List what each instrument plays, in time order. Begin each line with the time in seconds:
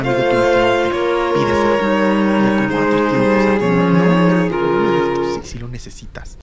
0.00 cello A3, clarinet F4, violin C5 F5
0.91 cello A#3, violin A#4 C#5
1.34 cello G#3
1.80 cello G3, clarinet D#4
2.69 cello G#3, violin G#4 C5
3.16 cello G3
3.60 cello F3, clarinet C#4, violin C#5
4.05 clarinet D#4
4.49 cello C#3, clarinet F4, violin A#4